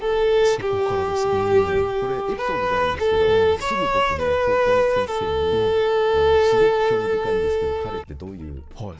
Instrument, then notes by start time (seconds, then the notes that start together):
violin
0.00 A4
0.61 G4
2.38 B4
2.99 A4
3.60 C#5
4.19 B4
5.07 A4